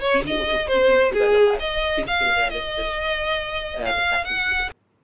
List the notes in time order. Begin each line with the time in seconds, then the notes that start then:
0.00 C#5
0.26 D#5
0.67 C5
1.13 G#4
1.59 D#5
2.07 F5
2.49 D#5
3.85 F5
4.24 F#5